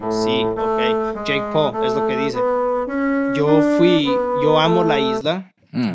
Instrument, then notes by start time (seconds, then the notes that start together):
bassoon
0.00 A2
0.56 A3
1.14 G#3
1.72 A3
2.33 B3
2.86 C#4
3.44 D4
4.04 B3
4.63 A3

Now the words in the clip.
Sí, ok. Jake Paul es lo que dice. Yo fui, yo amo la isla, Mm.